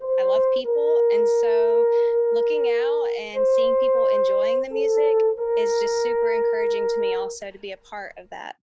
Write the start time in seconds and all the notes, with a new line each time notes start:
0.00 C5
0.64 A#4
3.33 C5
4.70 A4
5.37 A#4